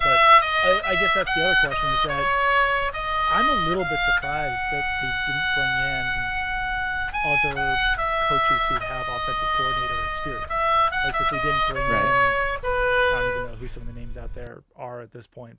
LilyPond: \new Staff \with { instrumentName = "oboe" } { \time 4/4 \tempo 4 = 143 e''4 dis''4 e''4 fis''4 | dis''4 cis''2 dis''4~ | dis''4 f''4 fis''2~ | fis''1~ |
fis''4 gis''4 fis''4 e''4~ | e''4 dis''2.~ | dis''4 e''4 fis''8 e''8 dis''4 | cis''2 b'2 | }